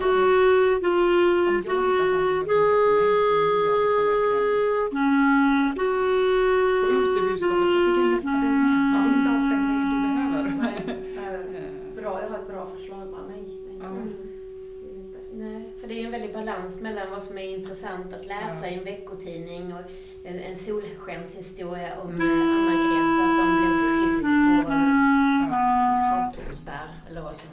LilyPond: \new Staff \with { instrumentName = "clarinet" } { \time 4/4 \tempo 4 = 73 fis'4 f'4 fis'4 gis'4~ | gis'2 cis'4 fis'4~ | fis'4 f'4 cis'2~ | cis'4 fis'2.~ |
fis'1~ | fis'1~ | fis'2. e'4~ | e'4. d'8 cis'4 b4 | }